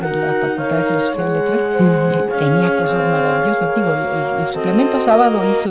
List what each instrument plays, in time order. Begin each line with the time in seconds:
0.00 cello D#4, horn F#4 A#4, clarinet F#5
0.57 horn A#4 C#5, clarinet F5
1.13 cello G#3, horn G#4, clarinet F#5
1.72 horn C5
2.27 cello C#4, horn C#5, clarinet F5
2.85 cello C4
3.43 cello A#3
3.97 horn F#4
4.53 cello C4, horn A4, clarinet D#5
5.10 cello A#3, horn A#4